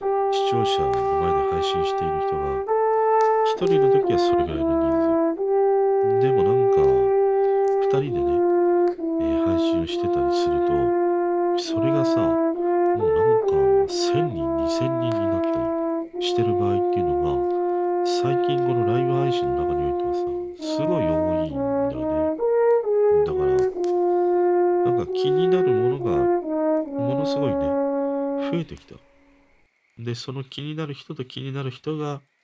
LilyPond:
\new Staff \with { instrumentName = "horn" } { \time 4/4 \tempo 4 = 67 g'2. a'4 | g'8 f'8 e'4 g'2~ | g'4 f'4 e'4 f'4~ | f'4 e'4 f'8 a'8 g'8 f'8 |
e'2 f'2~ | f'2. dis'4 | cis'8 dis'8 ais'8 gis'8 fis'8 f'4. | fis'4 f'8 dis'8 cis'2 | }